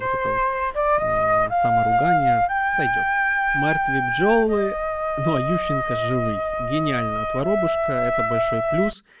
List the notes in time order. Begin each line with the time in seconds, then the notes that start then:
0.00 C5
0.74 D5
0.98 D#5
1.49 F5
2.48 G5
4.47 D#5
7.42 E5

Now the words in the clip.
вот это вот саморугание сойдет. Мертві бджолы, ну а Ющенко живый. Гениально от Воробушка, это большой плюс